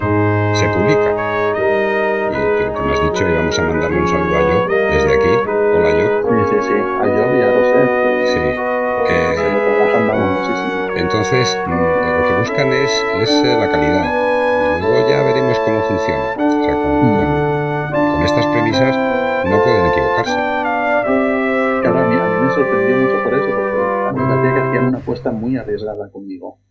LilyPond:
<<
  \new Staff \with { instrumentName = "trumpet" } { \time 4/4 \tempo 4 = 77 c''4. cis''8 dis''4 b'8 cis''8 | b'8 ais'16 b'16 cis''4 dis''8 cis''8 b'4 | cis''4 dis''2. | e''4 fis''4 cis''4 d''4 |
e''4 fis''4 gis''4 a''4~ | a''4 fis''2 a''4 | g''4 a''4 g''8 f''8 e''4 | d''2. c''4 | }
  \new Staff \with { instrumentName = "horn" } { \time 4/4 gis'2 ais'4 gis'4~ | gis'2 ais'4 gis'4~ | gis'8 fis'2~ fis'8 b'4~ | b'4. ais'4. b'4 |
a'2 b'4 cis''4~ | cis''4 a'2 d''4 | c''2 d''4. c''8~ | c''2 b'4 g'4 | }
  \new Staff \with { instrumentName = "trombone" } { \time 4/4 dis'1~ | dis'4 cis'8 b8 ais4 dis'4 | cis'4 b2 fis'4 | gis'4 cis'4 fis'2 |
e'4 d'2 e'4~ | e'4 d'2 f'4 | e'4 f'4 d'4 g'4 | a'4 g'4. f'8 e'4 | }
  \new Staff \with { instrumentName = "tuba" } { \time 4/4 gis,4 gis4 g4 gis4 | fis4 f4 g4 gis4 | ais4 b2~ b8 ais8 | gis4 fis2 b4 |
cis'4 d'4 b4 a4~ | a4 d'4 d4 d'4 | c'8 b8 a4 b4 c'4 | f4 g2 c4 | }
>>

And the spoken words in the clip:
se publica. Y tú lo que me has dicho, y vamos a mandarle un saludo a Job desde aquí. Hola, Job. Sí, sí, sí. A Job y a Roser, que, sí. se lo trabajan, vamos, muchísimo. Entonces, mm, eh, lo que buscan es, es eh, la calidad. Y luego ya veremos cómo funciona. O sea, con, hmm. con con estas premisas no pueden equivocarse. Claro, a mí, a mí me sorprendió mucho por eso, porque a mí me parecía que hacían una apuesta muy arriesgada conmigo.